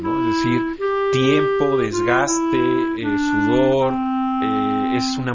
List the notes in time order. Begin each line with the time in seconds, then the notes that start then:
0.00 E4
0.78 G4
1.90 F4
2.24 E4
3.00 D4
3.78 C4